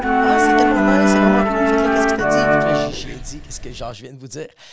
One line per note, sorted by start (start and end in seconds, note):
0.00 0.75 A3
0.00 0.36 C4
0.00 0.75 F#4
0.00 0.73 F#5
0.36 1.45 D4
0.75 1.46 G3
0.75 1.44 B4
0.75 2.19 E5
1.44 2.18 A3
1.44 2.19 C#4
1.44 1.80 A4
1.84 2.18 G4
2.18 2.91 D3
2.18 2.91 A3
2.18 2.90 F#4
2.18 2.92 D5